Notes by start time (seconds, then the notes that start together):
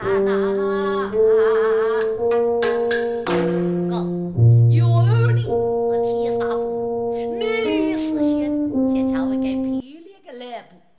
0.02 G3
1.10 A3
2.17 A#3
3.26 F3
4.35 A#2
5.47 A#3
7.64 D#4
8.15 D4
8.73 C4